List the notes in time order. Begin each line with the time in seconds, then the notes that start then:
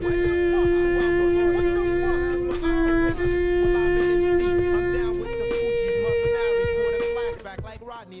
0.01 F4
2.61 E4
3.17 F4
5.24 A#4